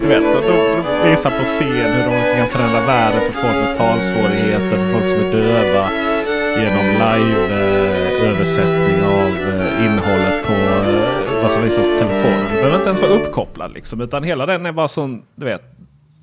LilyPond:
<<
  \new Staff \with { instrumentName = "violin" } { \time 4/4 \tempo 4 = 144 a'8 b'8 cis''4 d''4 e''4 | fis''4 gis''4 fis''2 | f''4 fis''2 cis''4~ | cis''4 d''4 e''4 fis''4 |
g''4 e''2 dis''4 | e''2. g''4 | f''4 e''4 d''4 cis''4 | d''4 e''2 d''4 | }
  \new Staff \with { instrumentName = "viola" } { \time 4/4 e'4 a'4 gis'4 a'4~ | a'4 b'4 cis''4 b'8 ais'8 | gis'4 ais'2.~ | ais'4 b'4 a'2 |
b'4 g'8 a'8 b'2~ | b'2. a'4~ | a'4. g'8 f'8 g'8 a'8 g'8 | f'4 ais'4 a'8 g'8 fis'4 | }
  \new Staff \with { instrumentName = "horn" } { \time 4/4 cis'8 d'8 e'4 d'4 e'4 | d'2 cis'4 d'4 | cis'2. fis'4~ | fis'2 e'4 d'4~ |
d'4 e'8 fis'8 g'4 fis'4 | g'2~ g'8 fis'8 e'4 | d'4 cis'4 d'4 e'4 | d'2 cis'4 a4 | }
  \new Staff \with { instrumentName = "cello" } { \time 4/4 a2 b4 cis'4 | d'4 b4 ais4 b4 | cis'4 fis2.~ | fis4 b4 cis'4 d'4 |
g4 c'4 b2 | e2 e'8 d'8 cis'4 | d'4 a4 ais4 a4 | ais8 a8 g4 a4 d4 | }
>>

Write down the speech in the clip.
Du vet, de, de, de visar på scen hur de liksom kan förändra världen för folk med talsvårigheter, för folk som är döva. Genom live-översättning eh, av eh, innehållet på eh, vad som visas på telefonen. Det behöver inte ens vara uppkopplad. Liksom, utan hela den är bara sån, du vet,